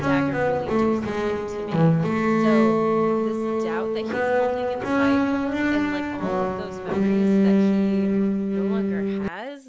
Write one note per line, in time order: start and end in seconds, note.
0.00 0.32 C#4
0.32 0.66 B3
0.69 1.03 A3
1.04 1.72 G#3
1.72 2.03 E3
2.03 4.10 A3
4.13 4.82 B3
4.83 5.51 C#4
5.51 6.20 D4
6.20 6.89 F#3
6.92 9.28 G3